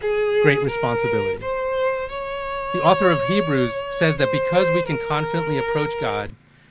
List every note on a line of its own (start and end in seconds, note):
0.01 0.67 G#4
0.67 1.36 A#4
1.41 2.09 C5
2.09 4.18 C#5
4.18 4.85 C5
4.85 6.24 A#4